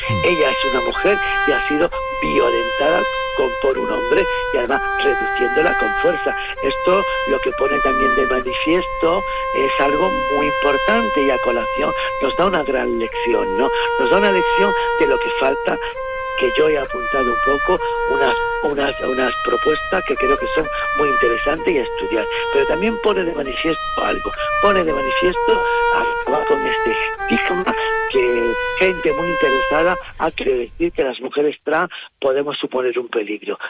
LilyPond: \new Staff \with { instrumentName = "oboe" } { \time 4/4 \tempo 4 = 64 c''4 g'4 c''2 | b'4 g'2 c''4 | d''4 c''2.~ | c''2 ais'2~ |
ais'4 c''4 d''4 ais'4 | dis''4. d''16 c''16 d''4 ais'4~ | ais'4 dis''4 d''8 c''8 ais'4 | a'4 g'8 a'8 b'4 c''4 | }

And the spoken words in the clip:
Mm. Ella es una mujer y ha sido violentada con, por un hombre y además reduciéndola con fuerza. Esto lo que pone también de manifiesto es algo muy importante y a colación nos da una gran lección, ¿no? Nos da una lección de lo que falta que yo he apuntado un poco, unas unas, unas propuestas que creo que son muy interesantes y a estudiar. Pero también pone de manifiesto algo, pone de manifiesto acabar con este estigma que gente muy interesada ha querido decir que las mujeres trans podemos suponer un peligro.